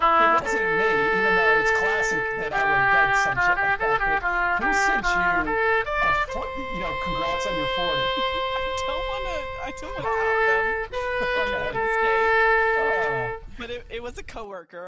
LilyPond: \new Staff \with { instrumentName = "oboe" } { \time 4/4 \tempo 4 = 143 e'4 a'2.~ | a'2 g'2 | f'8 g'8 a'8 g'8 f'4 g'4 | f'4 a'4 d''4 c''4~ |
c''1~ | c''1 | a'2 b'2 | a'1 | }